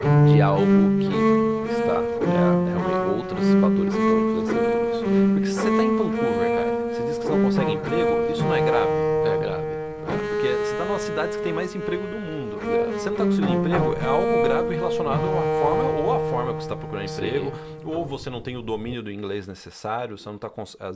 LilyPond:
\new Staff \with { instrumentName = "double bass" } { \time 4/4 \tempo 4 = 107 d4 g4 a4 ais4 | f4 fis4 g4 a4 | ais4 g4 a4 ais4~ | ais4 g8 dis8 ais4 dis4~ |
dis2 gis2~ | gis2~ gis8 ais8 gis8 g8 | f8 dis8 ais2 dis4~ | dis1 | }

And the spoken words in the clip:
de algo que está é, é realmente outros fatores que estão influenciando nisso. Né? Porque se você está em Vancouver, Caio, você diz que você não consegue emprego, isso não é grave? É grave. É. Porque você está numa cidade que tem mais emprego do mundo. É. Você não está conseguindo emprego, é algo grave relacionado à forma, ou à forma que você está procurando Sim. emprego, ou você não tem o domínio do inglês necessário, você não tá cons- às